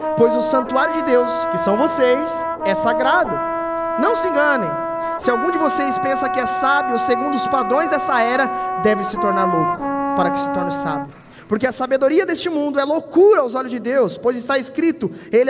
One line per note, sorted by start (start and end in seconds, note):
0.00 0.65 D#4
0.66 2.58 E4
2.58 3.24 D#4
3.26 5.21 E4
5.22 9.14 F#4
9.15 9.78 F4
9.78 11.08 C#4